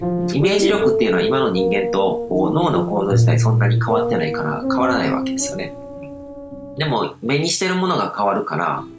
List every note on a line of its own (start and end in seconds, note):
0.00 0.39 F3
0.40 0.77 G3
0.77 1.54 A3
1.54 2.30 A#3
2.30 2.68 D#3
2.70 3.09 F3
3.10 3.87 A#2
3.87 4.61 A#3
4.61 5.38 C4
5.38 6.91 C#4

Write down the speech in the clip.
イメージ力っていうのは今の人間とこう脳の構造自体そんなに変わってないから変わらないわけですよね。でも目にしてるものが変わるから、